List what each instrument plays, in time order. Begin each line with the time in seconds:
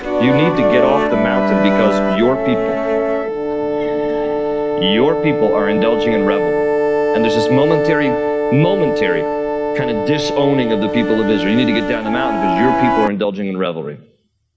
0.00 cello B3, horn D4, violin F#4, flute D5
0.56 cello A3
1.09 cello G3, violin B4, flute E5
2.19 cello A3, horn C#4, violin A4
3.28 cello D3, horn D4, flute F#5
10.92 cello D4
12.01 cello C#4, horn E4, flute G#5
12.55 violin B4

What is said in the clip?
you need to get off the mountain because your people, your people are indulging in revelry. And there's this momentary, momentary kind of disowning of the people of Israel. You need to get down the mountain because your people are indulging in revelry.